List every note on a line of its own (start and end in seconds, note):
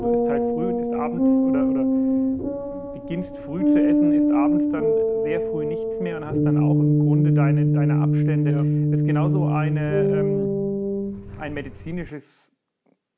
0.00 1.17 A#3
1.17 2.37 C4
2.42 3.58 C#4
3.58 4.76 D4
4.76 6.26 A3
6.32 9.89 D3
9.89 11.09 G3